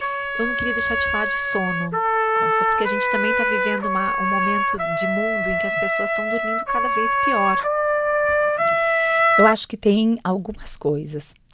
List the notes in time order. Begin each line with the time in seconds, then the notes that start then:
0.00 C#5
1.91 A4
2.84 B4
3.81 C#5
4.78 E5
6.66 C#5
7.63 D5
8.58 E5